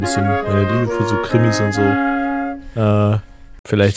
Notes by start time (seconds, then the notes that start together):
0.00 C#4 F4 G#4 F5
0.11 F#4
0.23 G#4 C#5
0.41 G#3 C5 D#5
0.65 F#4
0.84 A#3 F4 A#4 C#5
1.27 C4 D#4 G#4 D#5
1.72 C#4 F5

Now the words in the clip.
bisschen meine Liebe für so Krimis und so äh, vielleicht